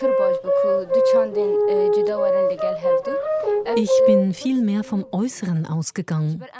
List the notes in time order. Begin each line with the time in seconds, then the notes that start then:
0.00 C5
0.44 C#5
0.88 C5
1.31 G#4
2.14 C#5
2.57 D#5
2.81 C5
3.02 C#5
3.22 D#5
3.43 G#4
3.65 A#4
3.86 C5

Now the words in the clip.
Ich bin viel mehr vom Äußeren ausgegangen,